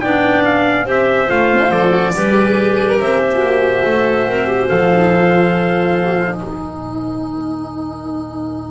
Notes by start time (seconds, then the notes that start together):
0.00 B3 D4 D5 G5
0.44 F5
0.85 C4 G4 C5 E5
1.26 A3 F4 F5
1.69 F3 A4 D5
2.13 G3 G4 B4
2.99 C4 C5 E5
3.39 A#3
3.85 A3 A4
4.26 C4 A#4
4.46 G4
4.68 F3 A4 F5